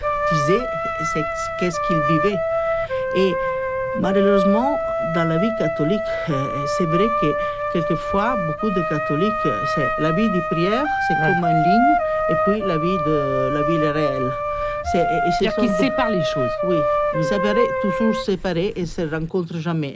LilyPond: \new Staff \with { instrumentName = "flute" } { \time 4/4 \tempo 4 = 105 d''4 e''2 d''4 | e''4 c''2 d''4 | e''2. d''4~ | d''2. dis''4~ |
dis''2. g''4 | f''4 dis''4 d''2~ | d''2 f''4 dis''4~ | dis''4 d''4 c''2 | }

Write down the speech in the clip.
disait, c'est qu'est-ce qu'il vivait. Et malheureusement, dans la vie catholique, euh, c'est vrai que quelquefois, beaucoup de catholiques, euh, c'est la vie de prière, c'est Ouais. comme une ligne, et puis la vie de la vie réelle. C'est-à-dire sont qu'il deux- sépare les choses. oui. Séparés, toujours séparés et se rencontrent jamais.